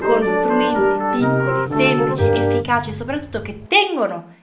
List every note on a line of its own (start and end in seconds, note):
0.00 0.24 G3
0.00 0.24 D#4
0.00 0.73 A4
0.00 0.21 C5
0.21 0.72 F#3
0.21 1.20 D4
0.21 0.45 D5
0.49 0.73 C5
0.73 1.20 G3
0.73 1.70 G4
0.73 0.98 A#4
0.99 1.21 A4
1.20 1.67 C3
1.20 1.44 D#4
1.20 1.69 A#4
1.44 1.68 C4
1.67 2.16 D3
1.67 2.18 F#4
1.67 2.17 A4
1.74 1.95 A3
1.95 2.07 A#3
2.07 2.17 C4
2.17 2.66 G2
2.17 2.65 A#3
2.17 2.66 D4
2.17 2.66 G4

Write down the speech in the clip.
con strumenti piccoli, semplici, efficaci, soprattutto che tengono